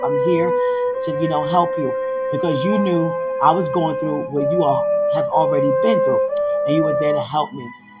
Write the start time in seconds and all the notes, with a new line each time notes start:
0.00 B4
0.93 C5
4.35 D5
5.32 C5
6.28 D5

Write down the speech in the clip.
I'm here to, you know, help you because you knew I was going through what you all have already been through, and you were there to help me.